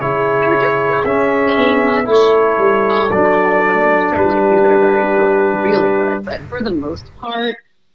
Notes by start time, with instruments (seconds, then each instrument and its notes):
0.00 tuba C#3, trombone E4, horn G#4, trumpet C#5
1.04 tuba C#4, trombone C#4, trumpet E5
1.57 tuba B3
2.04 tuba A3, trombone E4, horn A4
2.10 trumpet C#5
2.58 tuba G3
3.10 tuba F#3, trombone D4, trumpet D5
4.15 tuba G3, horn G4, trumpet B4